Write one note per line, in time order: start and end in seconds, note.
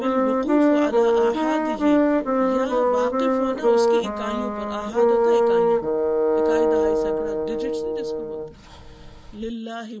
0.00 0.45 C4
0.46 0.91 D4
0.91 1.33 A#3
1.33 1.78 D#4
1.78 2.23 D4
2.24 2.68 C4
2.68 3.10 B3
3.10 3.55 C4
3.61 4.02 A#3
4.02 4.91 G#3
4.93 5.80 A#3
5.80 8.49 D#3